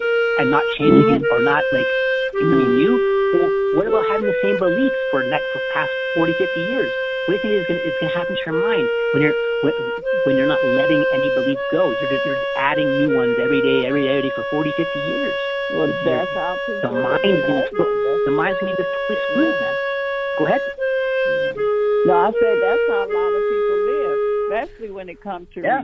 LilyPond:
\new Staff \with { instrumentName = "clarinet" } { \time 4/4 \tempo 4 = 78 ais'4 a'8 ais'8 c''4 g'4~ | g'4 a'8 b'8 c''2~ | c''2. ais'4~ | ais'4 c''2 cis''4~ |
cis''8 c''8 ais'4 cis''2~ | cis''2 c''4 gis'4 | cis''2. c''4 | gis'4 ais'4 gis'2 | }